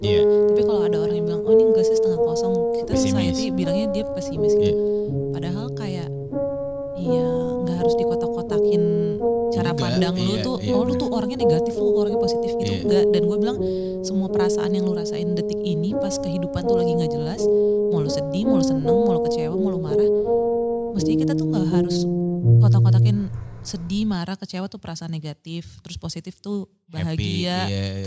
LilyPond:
\new Staff \with { instrumentName = "tuba" } { \time 4/4 \tempo 4 = 83 gis2 a4 ais4 | c'4 cis'4 gis4 cis4~ | cis8. cis'4 b4 ais4 gis16~ | gis8. ais4 fis4 b4 ais16~ |
ais16 gis8 ais4 gis4 fis4 gis16~ | gis2 cis'4 ais4 | gis4 cis'8 c'8 ais4 fis8 gis8 | ais4 dis4 f4 ais,4 | }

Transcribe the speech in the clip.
Iya. Tapi kalau ada orang yang bilang, oh ini gelasnya setengah kosong, kita Pesimis. society bilangnya dia pesimis gitu. Iya. Padahal kayak, iya nggak harus dikotak-kotakin cara Juga, pandang lu iya, tuh, iya, oh lu bener. tuh orangnya negatif, lu orangnya positif gitu. Iya. Enggak, dan gue bilang semua perasaan yang lu rasain detik ini pas kehidupan tuh lagi nggak jelas, mau lu sedih, mau lu seneng, mau lu kecewa, mau lu marah, mestinya kita tuh nggak harus kotak-kotakin sedih, marah, kecewa tuh perasaan negatif, terus positif tuh bahagia, iya, iya.